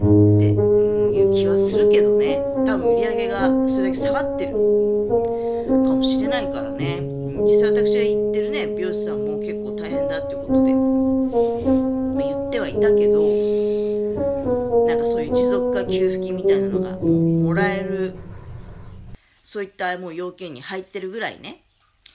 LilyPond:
\new Staff \with { instrumentName = "tuba" } { \time 4/4 \tempo 4 = 106 gis,4 gis4 g4 gis4 | cis'8 c'8 ais4 c'4 cis'4 | gis4 ais4 c'4 cis'4 | cis4 gis2.~ |
gis4. cis'4 c'4. | ais8 c'4 cis'4 gis4.~ | gis4 cis'8 b8 ais4 b4 | fis4 g8 fis8 e4 fis4 | }